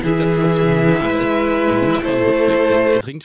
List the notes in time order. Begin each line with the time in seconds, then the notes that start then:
0.00 E3 E4 G#4 E5
1.00 G#3 B4
2.02 A3 A4 C5